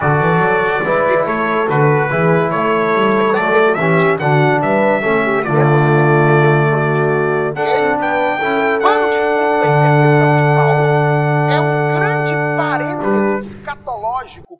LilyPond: <<
  \new Staff \with { instrumentName = "trumpet" } { \time 4/4 \tempo 4 = 143 d''2. cis''4 | b'2 cis''2 | d''4 e''4 fis''4 e''4~ | e''4 d''2.~ |
d''2 fis''4 g''4~ | g''4 fis''2.~ | fis''1~ | fis''2. b'4 | }
  \new Staff \with { instrumentName = "horn" } { \time 4/4 a'2 b'4 a'4~ | a'4 gis'4 a'2~ | a'4 g'4 fis'4 b'4 | a'8 g'8 f'2. |
fis'2 a'4 b'4 | a'1~ | a'1~ | a'2. g'4 | }
  \new Staff \with { instrumentName = "trombone" } { \time 4/4 fis'2 e'2 | fis'4 e'2. | a4 cis'4 d'2 | cis'4 a2.~ |
a2 d'2 | e'4 d'2.~ | d'1~ | d'1 | }
  \new Staff \with { instrumentName = "double bass" } { \time 4/4 d8 e8 fis4 gis4 a4 | d4 e4 a4 g4 | fis4 e4 d4 g4 | a4 d2.~ |
d2 d'8 c'8 b4 | cis'4 d'2 d4~ | d1~ | d2. g4 | }
>>